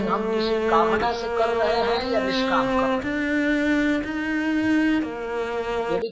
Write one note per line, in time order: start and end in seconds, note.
0.00 1.00 A3
1.01 2.01 A#3
2.01 3.01 C4
3.02 4.02 D4
4.03 5.01 D#4
5.01 6.01 A#3